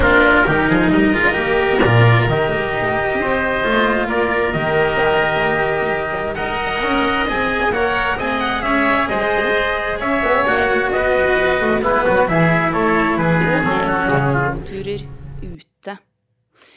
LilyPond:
<<
  \new Staff \with { instrumentName = "trumpet" } { \time 4/4 \tempo 4 = 132 ais'2 dis''2 | d''4 dis''2.~ | dis''4 d''4 dis''2~ | dis''2 fis''2 |
gis''4 fis''4 gis''8 fis''8 e''4 | dis''2 e''4 fis''4 | dis''2 b'4 e''4 | cis''4 b'4 a'4 gis'4 | }
  \new Staff \with { instrumentName = "oboe" } { \time 4/4 f'4 g'8 gis'8 ais'2~ | ais'2. c''4~ | c''4 ais'2.~ | ais'2 dis''2~ |
dis''4 cis''4 dis''4 cis''4 | c''2 cis''2 | b'2 e'8 fis'8 gis'4 | a'4 gis'4. fis'4 f'8 | }
  \new Staff \with { instrumentName = "cello" } { \time 4/4 d'4 dis'4. f'8 g'4 | f'4 g'2. | f'2 g'2~ | g'2 ais'2 |
gis'4 ais'4 gis'2~ | gis'2. fis'4~ | fis'2 b4 e'4~ | e'4. dis'8 cis'2 | }
  \new Staff \with { instrumentName = "double bass" } { \time 4/4 ais4 dis8 f8 g8 gis8 ais4 | ais,4 dis4 dis'4 c'4 | a4 ais4 dis2~ | dis2 dis'4 cis'4 |
c'4 ais4 c'4 cis'4 | gis2 cis'8 b8 ais4 | b4. a8 gis8 fis8 e4 | a4 e4 fis4 cis4 | }
>>